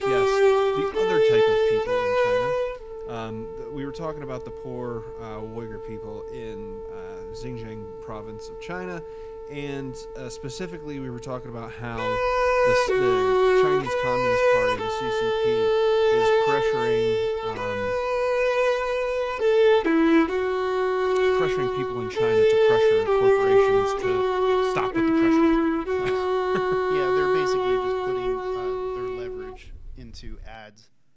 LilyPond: \new Staff \with { instrumentName = "violin" } { \time 4/4 \tempo 4 = 65 g'4 a'4 b'4 a'4~ | a'1~ | a'1~ | a'4 b'4 fis'4 b'4 |
a'2. b'4~ | b'4 a'8 e'8 fis'2 | a'4 g'4 fis'4 e'4 | fis'1 | }